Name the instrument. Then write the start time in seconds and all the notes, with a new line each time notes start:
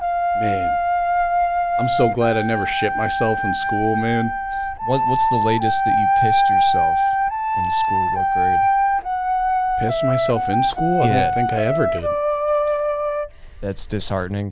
flute
0.00 F5
2.19 G5
4.76 A5
5.59 G5
7.29 A5
8.15 G5
9.03 F#5
9.88 E5
10.33 F#5
10.51 G5
10.74 F#5
11.57 E5
12.01 D5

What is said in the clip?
Man. I'm so glad I never shit myself in school, man. What What's the latest that you pissed yourself in school? What grade? Pissed myself in school? I Yeah. don't think I ever did. That's disheartening.